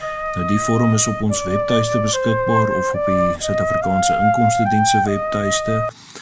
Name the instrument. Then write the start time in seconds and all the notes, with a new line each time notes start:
flute
0.00 D#5
1.28 D5
2.13 C5
2.93 D5
3.40 D#5
3.81 F5
4.65 G5
5.06 D#5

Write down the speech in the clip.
Nou die vorm is op ons webtuiste beskikbaar of op die Suid-Afrikaanse Inkomste Diens se webtuiste